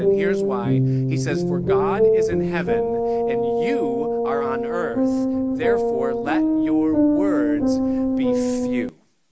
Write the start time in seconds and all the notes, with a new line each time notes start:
0.00 G3
0.64 C3
1.29 F3
1.66 G3
1.96 A3
2.31 F3
2.66 A#3
4.94 C4
5.61 A#3
6.25 D#4
6.93 D4
7.60 C4
8.22 B3